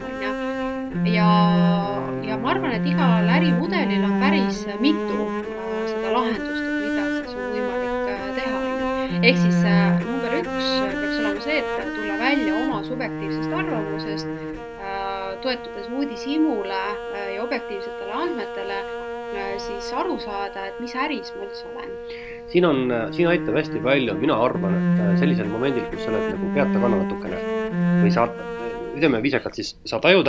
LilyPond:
\new Staff \with { instrumentName = "cello" } { \time 4/4 \tempo 4 = 66 c'4 f4 c4 f4 | g4 gis4 a4 d'4 | b4 c'4 f4 ais8 c'8 | d'8 ais8 dis'4 dis2 |
ais1~ | ais1~ | ais4 dis2 f4 | ais8 a8 g4 a8 f8 ais4 | }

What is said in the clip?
on ju ja, ja ma arvan, et igal ärimudelil on päris mitu äh, seda lahendust, et mida siis on võimalik äh, teha, on ju. ehk siis äh, number üks äh, peaks olema see, et tulla välja oma subjektiivsest arvamusest äh,, toetudes uudishimule äh, ja objektiivsetele andmetele äh,, siis aru saada, et mis äris ma üldse olen. siin on, siin aitab hästi palju, mina arvan, et äh, sellisel momendil, kus sa oled nagu pead taga natukene või sa, ütleme viisakalt siis, sa tajud